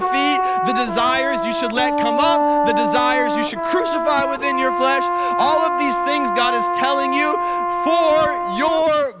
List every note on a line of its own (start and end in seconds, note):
0.00 0.87 F#4
0.87 1.74 E4
1.74 3.51 D4
3.51 4.39 E4
4.40 8.81 F4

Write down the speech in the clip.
feet, the desires you should let come up, the desires you should crucify within your flesh. All of these things God is telling you for your